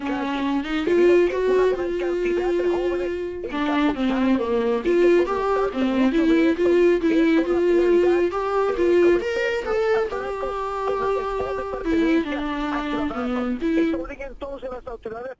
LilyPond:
\new Staff \with { instrumentName = "viola" } { \time 4/4 \tempo 4 = 137 cis'4. dis'8 f'4 fis'4 | f'1 | d'4 c'4 ais4 f'4 | g'4 c'4 e'4 f'4 |
e'4 f'2 g'4 | f'4 ais'4 a'4 g'4~ | g'2. e'4 | d'2 b4 e'4 | }